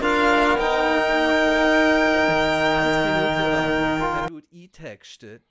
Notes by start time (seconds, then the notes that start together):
0.00 D4 F4 A#4 F5
0.58 D#4 G5
2.28 D#3
3.99 F4